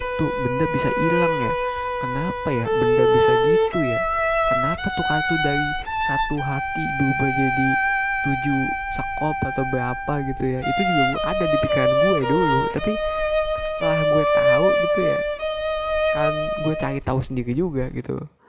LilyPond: \new Staff \with { instrumentName = "violin" } { \time 4/4 \tempo 4 = 113 b'1~ | b'4 a'2 e''4~ | e''4 fis''2 a''4 | g''1~ |
g''1 | f''4 dis''4 d''4 ais'4 | dis''2 d''2~ | d''4 dis''2. | }